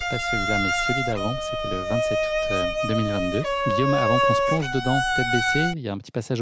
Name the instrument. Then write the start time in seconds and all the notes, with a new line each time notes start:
violin
0.00 F5
1.16 D#5
3.44 C#5
4.61 F#5